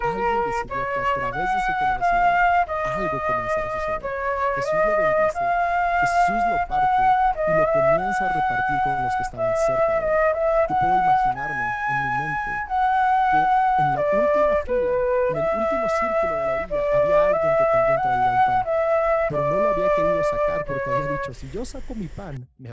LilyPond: \new Staff \with { instrumentName = "flute" } { \time 4/4 \tempo 4 = 90 ais'4 cis''4 fis''4 f''4 | dis''2 cis''4 dis''4 | f''2 fis''4 dis''8 e''8 | fis''2 e''4 dis''8 e''8 |
fis''4 gis''2 fis''4~ | fis''4 d''4 b'4 e''4~ | e''4 d''4 e''4 fis''4 | e''4 d''2 cis''4 | }